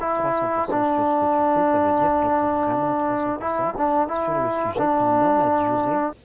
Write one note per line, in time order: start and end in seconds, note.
0.00 0.68 E4
0.70 3.40 D4
3.40 3.74 E4
3.77 4.08 D4
4.08 4.76 E4
4.78 6.13 D4